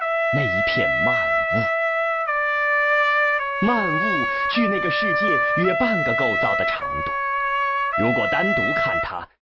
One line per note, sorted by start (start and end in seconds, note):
0.00 2.26 E5
2.26 3.39 D5
3.39 4.52 C#5
4.53 5.63 D5
5.63 6.77 E5
6.80 7.92 C#5
7.92 9.05 E5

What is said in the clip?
那一片漫雾。漫雾距那个世界约半个构造的长度。如果单独看它，